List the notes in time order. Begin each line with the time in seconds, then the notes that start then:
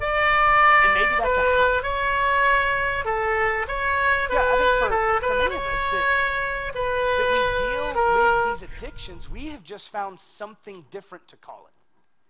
0.00 D5
1.23 B4
1.82 C#5
3.04 A4
3.67 C#5
4.29 B4
4.90 A4
5.22 B4
5.49 C#5
6.75 B4
7.94 A#4